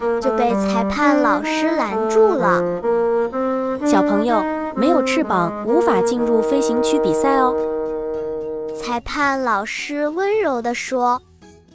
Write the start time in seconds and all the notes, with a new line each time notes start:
0.00 A#3
0.21 A3
0.48 G3
0.95 D4
1.42 D#4
1.89 A3
2.38 F3
2.81 A#3
3.31 C4
3.79 D4
4.27 D#4
4.74 C4
5.21 G#3
5.66 A#3
6.15 D#3